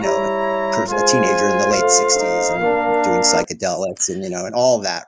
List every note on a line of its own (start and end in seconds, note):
0.00 0.86 G3
0.00 0.87 E4
0.00 0.86 C#5
0.00 0.87 A#5
0.87 1.74 G#3
0.87 2.16 F4
0.87 2.60 C5
0.87 1.72 G#5
1.72 2.57 A3
1.72 3.43 F5
2.17 2.60 D#4
2.57 3.43 A#3
2.57 3.44 D4
2.57 3.44 A#4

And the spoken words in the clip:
know, a, a teenager in the late 60s and doing psychedelics and, you know, and all that